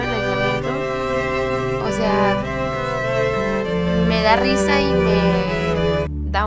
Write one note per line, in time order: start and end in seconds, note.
0.00 0.63 B3
0.00 3.04 G4
0.00 0.61 D5
0.00 0.61 G5
0.61 1.84 C4
0.61 1.83 C5
0.61 1.84 E5
1.84 2.41 G3
1.84 2.44 B4
1.84 2.43 D5
2.41 2.71 C4
2.41 4.26 C5
2.41 3.64 E5
2.74 3.02 B3
3.02 3.32 A3
3.02 4.27 A4
3.35 3.65 G3
3.64 4.26 F3
3.64 5.46 D5
4.27 4.85 G3
4.27 5.45 G4
4.27 6.07 B4
4.85 5.45 F3
5.45 6.06 E3
5.45 6.06 G#4
5.45 5.75 E5
5.75 6.05 D5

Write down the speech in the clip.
en aislamiento, o sea, me da risa y me da